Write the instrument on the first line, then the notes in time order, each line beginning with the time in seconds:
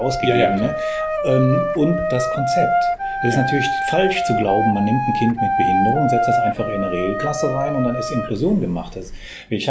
flute
0.00 F5
0.57 D#5
1.17 D5
1.78 D#5
2.36 F5
2.98 G5
4.14 F5
4.46 G5
4.72 G#5
5.36 G5
5.94 F5
6.55 D#5